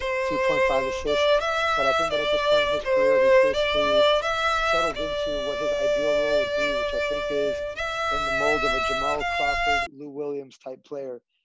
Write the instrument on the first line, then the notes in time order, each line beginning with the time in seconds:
violin
0.00 C5
1.06 D5
1.40 E5
2.10 D5
2.84 C5
3.53 D5
4.22 E5
4.95 D5
7.75 E5
9.20 F5